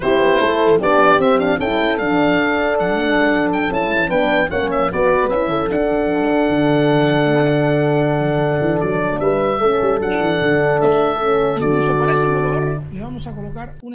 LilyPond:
<<
  \new Staff \with { instrumentName = "oboe" } { \time 4/4 \tempo 4 = 150 c''2 d''4 e''8 f''8 | g''4 f''2 fis''4~ | fis''8. g''8 a''4 g''4 fis''8 e''16~ | e''16 d''4 e''4 fis''4.~ fis''16~ |
fis''1~ | fis''2 d''4 e''4~ | e''4 fis''2 e''4~ | e''4 d''2. | }
  \new Staff \with { instrumentName = "horn" } { \time 4/4 g'4 a'4 g'2 | a'1~ | a'2~ a'16 b'4 cis''8.~ | cis''16 b'4. a'2~ a'16~ |
a'1~ | a'2. b'4 | a'1~ | a'1 | }
  \new Staff \with { instrumentName = "horn" } { \time 4/4 e'2 d'4 c'8 d'8 | e'4 d'2.~ | d'4~ d'16 e'4 d'4 cis'8.~ | cis'16 fis'4 e'4 d'4.~ d'16~ |
d'1~ | d'1 | cis'4 d'2. | cis'4 fis'2. | }
  \new Staff \with { instrumentName = "tuba" } { \time 4/4 c'8 b8 a4 b4 c'4 | cis'4 d'2.~ | d'4~ d'16 cis'4 b4 ais8.~ | ais16 b4 cis'4 d'4.~ d'16~ |
d'16 d2.~ d8.~ | d4. e8 fis4 g4 | a8 g8 fis8 e8 d4 a4~ | a4 d2. | }
>>